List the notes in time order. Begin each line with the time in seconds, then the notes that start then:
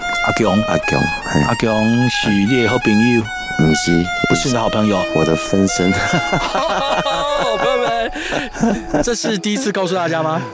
0.00 F5
0.43 D#5
0.82 G#5
1.21 A#5
1.64 G#5
2.45 F#5
2.81 G#5
3.24 F#5
4.04 F5
4.46 D#5
5.67 F5
6.49 D#5
7.28 C#5